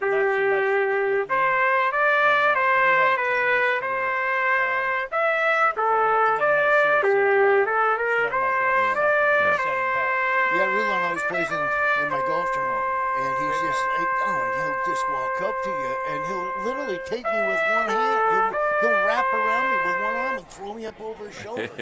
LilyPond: \new Staff \with { instrumentName = "trumpet" } { \time 4/4 \tempo 4 = 94 g'2 c''4 d''4 | c''4 b'4 c''2 | e''4 a'4 d''4 g'4 | a'8 ais'8 c''4 d''4 c''4~ |
c''4. d''16 e''16 d''4 c''4~ | c''1~ | c''2. e''4 | a'4 d''4 c''2 | }